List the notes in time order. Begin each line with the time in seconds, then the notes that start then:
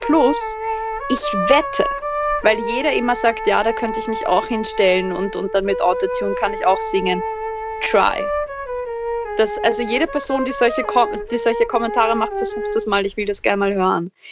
0.01 A#4
0.40 A4
0.99 C#5
1.21 D5
1.60 C#5
2.00 D5
2.42 A#4
2.80 A4
5.64 B4
6.43 A4
8.06 D5
8.47 C#5
8.66 B4
8.85 A#4
9.24 G#4
10.05 C#5
10.28 C5
10.47 C#5
10.67 D#5
10.83 G#4
11.28 A#4
11.69 G#4
12.29 G4
12.48 G#4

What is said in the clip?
Plus, ich wette, weil jeder immer sagt, ja, da könnte ich mich auch hinstellen und, und dann mit Autotune kann ich auch singen. Try. Das, also jede Person, die solche, die solche Kommentare macht, versucht es mal, ich will das gerne mal hören.